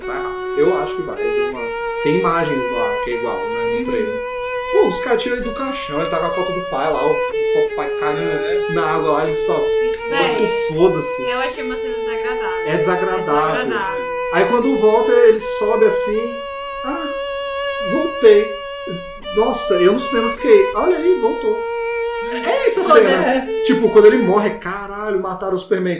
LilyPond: \new Staff \with { instrumentName = "violin" } { \time 4/4 \tempo 4 = 78 fis'4. gis'8 ais'4 b'4 | ais'4 b'2 cis''4~ | cis''4 b'8 a'8 gis'2 | a'4 ais'4 b'4 a'4~ |
a'2 b'4 a'4 | b'4 cis''2.~ | cis''4 d''4 cis''8 b'8 ais'4~ | ais'2~ ais'8 a'8 ais'4 | }